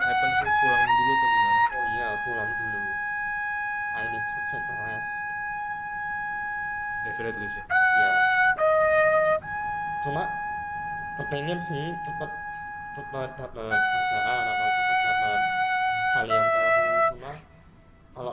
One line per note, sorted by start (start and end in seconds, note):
0.00 0.43 F#5
0.44 0.86 G#5
0.86 1.69 A#5
1.69 7.69 G#5
7.69 8.55 F#5
8.57 9.41 D#5
9.41 13.69 G#5
13.69 16.27 F#5
16.29 17.14 E5